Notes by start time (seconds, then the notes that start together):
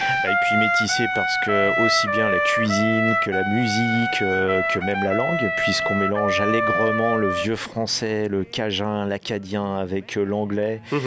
0.00 G5
0.26 F5
0.88 F#5
1.48 E5
2.06 D5
2.68 E5
3.31 F#5
4.47 E5
4.80 F#5
4.93 G5
5.09 E5
6.15 D5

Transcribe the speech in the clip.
Bah, Et puis métissé parce que aussi bien la cuisine que la musique, euh, que même la langue, puisqu'on mélange allègrement le vieux français, le cajun, l'acadien avec euh, l'anglais,